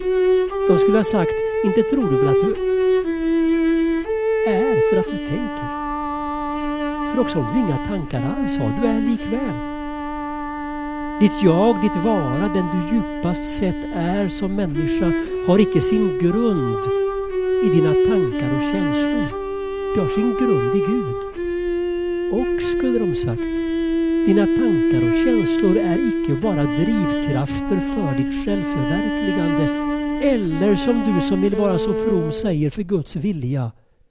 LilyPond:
\new Staff \with { instrumentName = "viola" } { \time 4/4 \tempo 4 = 59 fis'8 g'8 a'4 g'8 fis'8 e'4 | a'4 d'2. | cis'4 d'2.~ | d'2~ d'8 e'8 fis'4 |
g'4 fis'4 d'4 g'4~ | g'4 f'2 e'4~ | e'2 d'4 cis'4 | d'2 cis'4 a4 | }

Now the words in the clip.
De skulle ha sagt, inte tror du väl att du är för att du tänker? För också om du inga tankar alls har, du är likväl. Ditt jag, ditt vara, den du djupast sett är som människa har icke sin grund i dina tankar och känslor. Det har sin grund i Gud. Och, skulle de sagt, dina tankar och känslor är icke bara drivkrafter för ditt självförverkligande eller som du som vill vara så from säger för Guds vilja.